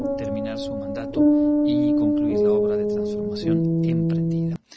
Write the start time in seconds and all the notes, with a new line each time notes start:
0.00 C#4
1.15 D4
2.29 G#3
3.42 E3